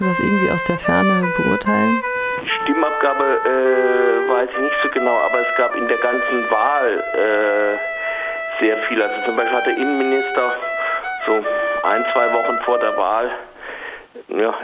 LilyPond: \new Staff \with { instrumentName = "trumpet" } { \time 4/4 \tempo 4 = 147 c''2 d''4 b'4 | c''4 b'4 a'2~ | a'4 g'2 d''4 | e''2 d''2~ |
d''4 e''2.~ | e''2 fis''4 g''4 | fis''2 e''4 fis''8 e''8 | d''4 e''2 d''4 | }